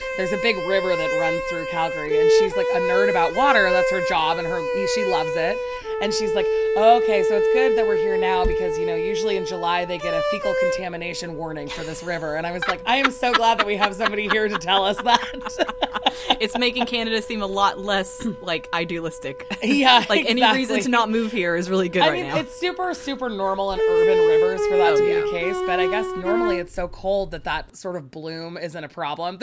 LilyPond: \new Staff \with { instrumentName = "violin" } { \time 4/4 \tempo 4 = 72 c''2~ c''8 a'8 b'4 | c''4 b'2 a'4~ | a'1 | d''8 c''8 b'2.~ |
b'1~ | b'1~ | b'1~ | b'8 a'4 gis'4 fis'4 f'8 | }